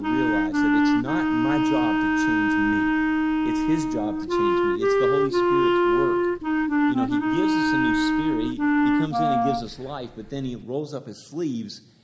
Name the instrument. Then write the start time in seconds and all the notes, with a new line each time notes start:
clarinet
0.00 D#4
0.49 D4
1.04 D#4
4.27 F4
4.78 G4
5.30 F4
6.40 D#4
6.67 D4
6.93 C4
7.07 D4
7.19 D#4
8.55 D4
9.09 A#3